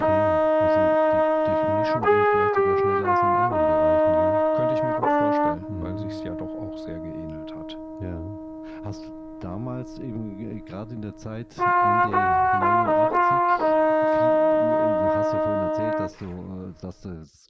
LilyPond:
\new Staff \with { instrumentName = "trombone" } { \time 4/4 \tempo 4 = 119 dis'1 | gis'4 g'4 f'4 dis'4~ | dis'2 d'4 dis'4~ | dis'1~ |
dis'1~ | dis'2. f'4 | fis'4 f'8 dis'8 f'4 dis'4~ | dis'1 | }